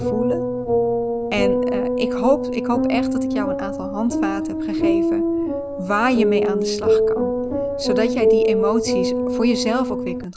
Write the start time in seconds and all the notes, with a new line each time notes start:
0.00 B3
0.67 A#3
1.36 B3
2.73 C4
3.41 C#4
4.10 D#4
4.80 E4
5.46 C#4
6.14 G#3
6.83 A3
7.16 B3
7.51 C#4
7.84 B3
8.18 A3
8.85 B3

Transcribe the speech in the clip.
voelen. En uh, ik, hoop, ik hoop echt dat ik jou een aantal handvaten heb gegeven waar je mee aan de slag kan. Zodat jij die emoties voor jezelf ook weer kunt